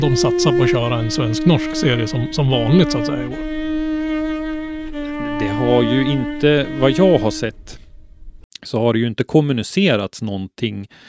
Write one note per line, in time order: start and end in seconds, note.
0.00 0.81 F4
0.81 2.46 D#4
2.51 3.30 D4
3.30 4.92 D#4
4.92 6.56 D4
6.62 7.44 D#4